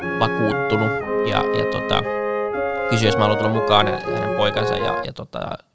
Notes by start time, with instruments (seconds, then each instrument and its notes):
0.00 tuba F3, trombone C#4, horn G#4, trumpet G#5
0.49 tuba C#3, trumpet F5
1.00 tuba G#3, trombone C4, trumpet D#5
2.01 trombone G#4, horn C5
2.52 tuba C#4, horn C#5, trumpet F5
2.76 horn C5
3.01 tuba A#3, trombone C#4, horn C#5, trumpet F#5
3.26 trombone D#4
3.52 tuba G#3, trombone F4, trumpet G#5
3.74 tuba F#3, trombone F#4, horn C5
4.03 tuba F3, trombone G#4, horn C#5
4.27 tuba F#3
4.52 tuba G#3, trombone F#4, horn C5
4.78 tuba A#3, trombone F4, horn C#5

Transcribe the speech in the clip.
vakuuttunut ja, ja tota, kysyi, jos mä haluan tulla mukaan hänen poikansa ja, ja tota,